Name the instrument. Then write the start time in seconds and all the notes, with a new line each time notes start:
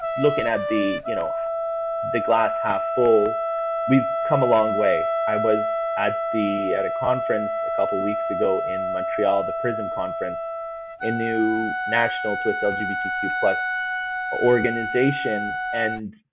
clarinet
0.00 E5
0.51 D5
1.02 E5
10.99 F#5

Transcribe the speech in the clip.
looking at the, you know, the glass half full, we've come a long way. I was at the at a conference a couple weeks ago in Montreal, the Prism conference, a new national 2S LGBTQ plus organization, and